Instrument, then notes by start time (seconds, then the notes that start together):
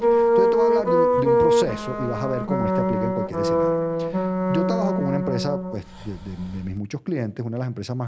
bassoon
0.00 A#3
0.84 B3
1.23 A#3
1.66 G#3
2.47 F#3
3.31 E3
4.12 F#3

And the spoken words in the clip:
Entonces te voy a hablar de un, proceso y vas a ver cómo este aplica en cualquier escenario. Yo trabajo con una empresa pues, de, mis muchos clientes, una de las empresas más